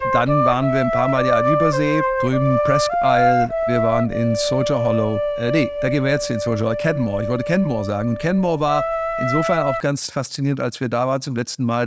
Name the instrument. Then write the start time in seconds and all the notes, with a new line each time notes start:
flute
0.00 C5
0.26 D5
0.60 E5
1.15 D5
1.72 C5
2.31 D5
2.89 F5
3.48 E5
4.04 D5
8.65 E5